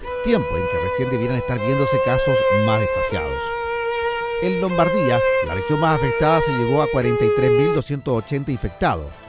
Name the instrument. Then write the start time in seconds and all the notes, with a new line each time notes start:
violin
0.03 B4
1.57 C5
3.10 A#4
4.69 C5
5.45 A#4
7.02 G#4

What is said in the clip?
tiempo en que recién debieran estar viéndose casos más espaciados. En Lombardía, la región más afectada, se llegó a 43.280 infectados,